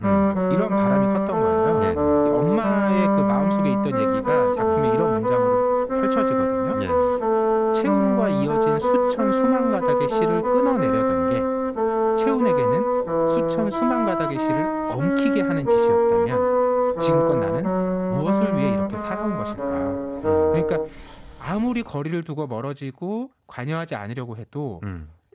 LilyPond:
\new Staff \with { instrumentName = "bassoon" } { \time 4/4 \tempo 4 = 92 g8 fis8 g4 a4 d4 | g2 c'8 b8 a4 | b4 c'4. b8 a4 | g4 a8 b8 c'4 b8 a8 |
b8 c'4. a4 b4 | e4 e'4 dis'4 cis'4 | ais4 b4 e4 fis4 | g4 gis4 cis4 dis4 | }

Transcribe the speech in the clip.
음. 이런 바람이 컸던 거예요. 네네. 이 엄마의 그 마음속에 있던 얘기가 작품에 이런 문장으로 펼쳐지거든요. 음. 예. 채운과 이어진 수천 수만 가닥의 시를 끊어내려던 게 채운에게는 수천 수만 가닥의 시를 엉키게 하는 짓이었다면 지금껏 나는 무엇을 위해 이렇게 살아온 것일까? 음. 그러니까 아무리 거리를 두고 멀어지고 관여하지 않으려고 해도 음.